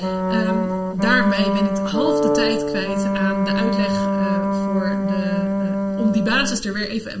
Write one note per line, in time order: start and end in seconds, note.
0.00 0.94 F#3
0.98 1.91 G3
1.91 2.83 D3
2.83 6.58 G3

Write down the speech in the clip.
Ehm, daarbij ben ik half de tijd kwijt aan de uitleg eh, voor de, eh, om die basis er weer even.